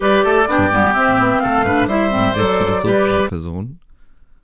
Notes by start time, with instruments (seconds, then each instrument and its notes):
0.00 bassoon G3, clarinet G4, oboe B4, flute D5
0.24 bassoon A3, oboe A4
0.47 bassoon B3, clarinet D4, oboe G4
0.71 bassoon G3, clarinet B3
0.93 clarinet C4, bassoon C4, flute E5
1.19 bassoon B3
1.39 bassoon A3, oboe A4, flute F5
1.65 clarinet D4, oboe B4
1.86 bassoon G3, clarinet E4, oboe C5, flute E5
2.09 clarinet C4
2.33 bassoon F#3, clarinet A4, flute D5
2.82 bassoon G3, clarinet G4, oboe B4